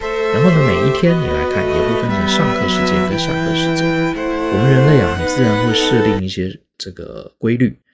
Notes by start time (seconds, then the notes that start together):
0.00 A3 A4 C5 E5
0.51 G4
1.03 B3 F#4 B4 D#5
1.53 A3
2.06 G3 B3 E5
2.58 F#3
3.09 E3 E4 G5
4.14 A3 C5 F#5
5.16 B3 D#4 B4
5.70 A4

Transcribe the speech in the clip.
然后呢，每一天你来看也会分成上课时间跟下课时间。我们人类啊，很自然会设定一些这个规律，